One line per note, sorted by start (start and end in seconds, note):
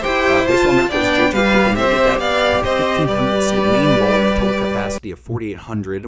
0.00 0.45 G4
0.00 0.86 C5
0.00 0.46 G5
0.06 0.49 E4
0.46 0.90 F4
0.46 0.92 F4
0.46 0.90 A5
0.88 1.32 B3
0.88 1.35 D4
0.88 1.31 D5
0.88 1.33 G5
1.31 1.75 G3
1.31 4.98 G4
1.31 1.74 B4
1.31 1.75 F5
1.75 2.19 C4
1.75 2.20 C5
1.75 2.18 E5
2.19 2.62 B3
2.19 2.63 D5
2.19 2.62 F5
2.63 3.06 C4
2.63 3.06 C5
2.63 3.07 D#5
3.06 4.98 G3
3.06 4.98 B4
3.06 4.98 D5